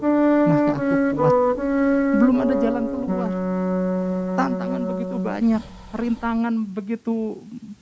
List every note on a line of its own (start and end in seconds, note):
0.00 0.76 D4
0.76 1.14 C#4
1.16 1.55 B3
1.56 2.30 C#4
2.30 3.06 C#3
3.06 5.37 F#3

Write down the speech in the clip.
maka aku kuat. Belum ada jalan keluar. Tantangan begitu banyak, rintangan begitu